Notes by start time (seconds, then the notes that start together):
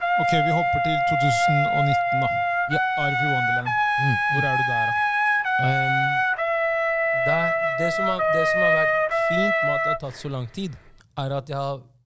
0.00 F5
2.69 F#5
3.65 G#5
5.44 F#5
6.37 E5
8.17 D#5
9.10 E5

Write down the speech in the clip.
ok, vi hopper til 2019, da. Ja. Arif i Wonderland. Mm. Hvor er du der, da? Um, det, det, som har, det som har vært fint med at det har tatt så lang tid, er at jeg har